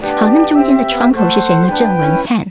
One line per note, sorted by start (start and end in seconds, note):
0.00 0.56 B3
0.00 0.55 D4
0.00 1.14 G4
0.00 0.55 D5
0.55 0.84 C4
0.55 1.11 C4
0.55 1.11 E5
0.86 1.15 B3
1.11 1.68 A3
1.11 1.66 A4
1.11 1.69 C5
1.11 1.66 F#5
1.66 1.98 B3
1.66 1.95 D4
1.66 2.26 B4
1.66 2.23 G5
1.98 2.26 C#4
1.98 2.26 E4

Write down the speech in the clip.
好，那么中间的窗口是谁呢？郑文灿。